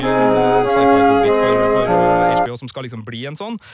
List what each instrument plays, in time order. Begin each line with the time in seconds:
0.00 bassoon C4, trombone D#4, violin G#4, flute G#5
0.34 flute F#5
0.61 bassoon C#4, trombone C#4, flute F5
1.23 bassoon G#3, trombone C4, flute D#5
1.85 bassoon F3, trombone D4, flute F5